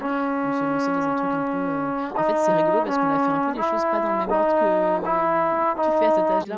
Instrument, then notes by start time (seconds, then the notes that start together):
trombone
0.00 C#4
2.16 D#4
2.86 C#4
3.56 E4
4.30 D#4
5.05 E4
5.76 D#4